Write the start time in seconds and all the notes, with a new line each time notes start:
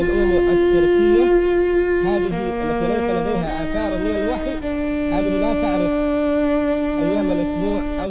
0.00 F4
2.30 A#3
3.47 D#4
4.61 D4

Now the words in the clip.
الأمم الشركية. هذه التي ليس لديها آثار من الوحي هذه لا تعرف أيام الأسبوع أو